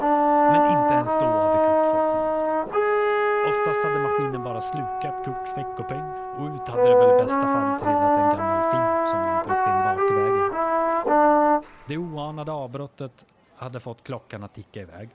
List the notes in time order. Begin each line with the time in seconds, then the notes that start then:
0.00 D4
1.04 D#4
2.72 G#4
4.31 F#4
6.73 B3
7.26 C#4
7.84 D4
8.37 E4
9.48 F#4
9.97 G4
10.52 E4
11.07 D4